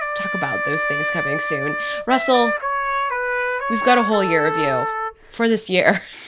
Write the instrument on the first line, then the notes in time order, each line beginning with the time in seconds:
trumpet
0.00 D5
2.09 E5
2.33 D5
2.61 C#5
3.10 B4
3.60 C#5
4.12 A4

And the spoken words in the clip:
talk about those things coming soon. Russell, we've got a whole year of you for this year.